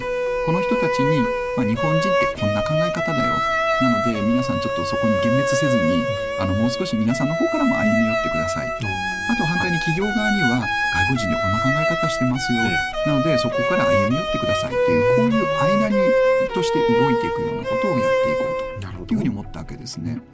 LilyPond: \new Staff \with { instrumentName = "violin" } { \time 4/4 \tempo 4 = 102 b'2. cis''4 | dis''4 e''2 cis''4~ | cis''1 | e''2. gis''4~ |
gis''4 fis''4 gis''4 e''4~ | e''4 fis''4 dis''4 cis''4 | dis''4 b'4 cis''4 c''4 | ais'2 c''2 | }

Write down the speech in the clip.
はい、この人たちに、まあ、日本人ってこんな考え方だよ。なので皆さんちょっとそこに幻滅せずに、あのもう少し皆さんの方からも歩み寄ってください。あと反対に企業側には外国人でこんな考え方してますよ。なのでそこから歩み寄ってくださいっていうこういう間にとして動いていくようなことをやっていこうというふうに思ったわけですね。